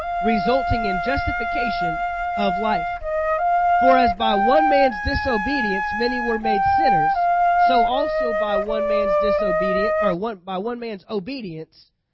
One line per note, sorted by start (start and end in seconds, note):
0.00 3.00 F5
3.00 3.38 D#5
3.38 4.13 F5
4.19 4.89 G5
4.89 6.39 G#5
6.42 7.15 G5
7.15 7.90 F5
7.90 8.65 D#5
8.67 9.38 D5
9.38 10.12 D#5